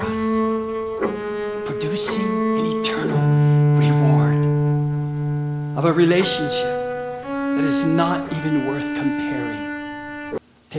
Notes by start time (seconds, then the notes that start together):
0.00 A3
1.04 G#3
2.09 A3
3.10 D3
6.23 B3
7.22 C#4
8.27 D4